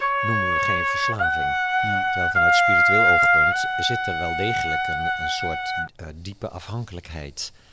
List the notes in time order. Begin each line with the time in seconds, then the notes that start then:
0.00 C#5
1.18 F#5
2.35 F5
3.52 F#5